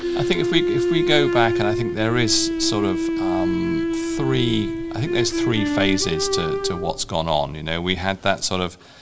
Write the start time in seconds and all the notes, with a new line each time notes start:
0.00 F4
1.97 E4
5.05 F4
5.31 E4
5.54 D4
6.00 G4